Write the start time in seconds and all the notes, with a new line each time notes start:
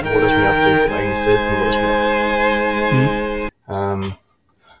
0.00 D#3 D#4 A#4 G5
0.87 G#3 C5 G#5